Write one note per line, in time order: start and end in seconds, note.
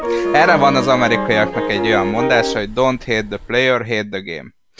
0.00 0.21 A#3
0.00 0.43 F4
0.00 0.86 A#4
0.00 0.87 C#5
0.24 0.45 G#3
0.43 0.89 G3
0.43 1.29 D#4
0.86 1.10 G#3
0.86 2.15 G#4
0.86 1.28 C5
1.11 1.30 G3
1.28 1.51 F3
1.28 1.52 C#4
1.28 1.50 C#5
1.52 1.72 D#3
1.52 1.72 D#4
1.52 1.73 C5
1.72 2.15 C#3
1.72 2.14 F4
1.72 2.61 A#4
2.14 2.59 D#3
2.14 2.35 D#4
2.14 2.58 G4
2.39 2.60 C#4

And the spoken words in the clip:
erre van az amerikaiaknak egy olyan mondása, hogy don't hate the player, hate the game.